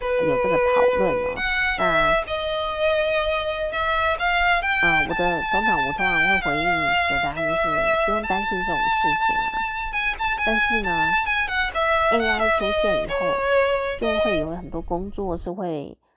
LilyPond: \new Staff \with { instrumentName = "violin" } { \time 4/4 \tempo 4 = 133 b'2. fis''4 | e''4 dis''2.~ | dis''16 e''4 f''4 g''4 a''8.~ | a''4~ a''16 g''4 f''4.~ f''16~ |
f''16 e''2 a''4.~ a''16~ | a''2 gis''8 a''8 gis''4 | a''4 gis''8 fis''8 e''4 fis''8 e''8 | dis''4 cis''2 dis''4 | }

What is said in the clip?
有这个讨论哦。那，嗯、我的通常我通常会回应的答案就是不用担心这种事情啦。但是呢，AI 出现以后。就会有很多工作是会